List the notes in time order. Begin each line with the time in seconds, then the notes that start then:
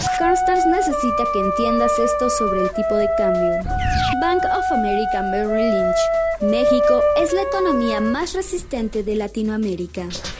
0.00 F#5
0.89 D5
2.72 E5
3.65 F#5
5.45 E5
6.39 D5
7.27 C#5